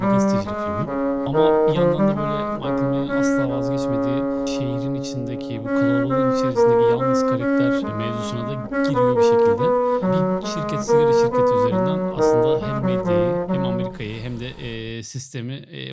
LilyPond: \new Staff \with { instrumentName = "bassoon" } { \time 4/4 \tempo 4 = 138 g4 gis4 cis4 dis4 | f8 g8 gis4 cis4 cis'4 | cis1~ | cis4 cis'4 c'4 ais4 |
c'4 cis'4 gis2 | cis'8 b8 ais4 b4 fis4 | gis4 ais4 b4 fis4 | dis4 gis8 fis8 f4 fis4 | }